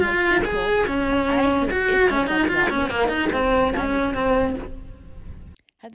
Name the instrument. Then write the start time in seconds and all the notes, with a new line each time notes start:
cello
0.00 F4
0.44 G#4
0.86 C#4
1.71 F#4
2.10 C#4
2.27 D#4
2.48 F4
2.69 C#4
2.90 A#3
3.08 D#4
3.33 C4
3.76 C#4
4.14 C4